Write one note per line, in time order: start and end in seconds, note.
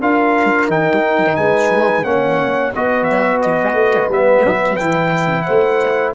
0.00 0.68 D4
0.00 0.68 F4
0.00 1.37 A#4
0.00 0.69 F5
0.68 1.36 D#4
0.68 2.03 D#4
0.68 1.35 G5
1.35 2.04 G#3
1.35 2.05 B4
1.35 2.04 G#5
2.03 2.72 A#3
2.03 2.71 C#4
2.03 2.73 C#5
2.03 2.72 F#5
2.74 3.73 B3
2.74 4.10 F#4
2.74 5.45 B4
2.74 3.03 D#5
3.03 3.37 E5
3.41 4.09 D#5
3.73 4.07 A3
4.09 4.43 G3
4.09 4.78 B3
4.09 4.76 E5
4.45 4.79 F#3
4.76 5.47 E3
4.76 6.13 E4
4.76 5.42 G5
5.42 6.13 C5
5.42 6.10 F#5
5.48 6.13 A3